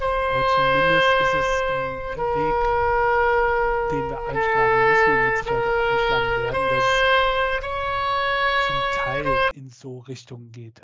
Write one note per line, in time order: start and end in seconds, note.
0.00 2.17 C5
2.17 4.33 A#4
4.33 5.42 A4
5.45 6.52 A#4
6.52 7.61 C5
7.62 9.24 C#5
9.24 9.51 C5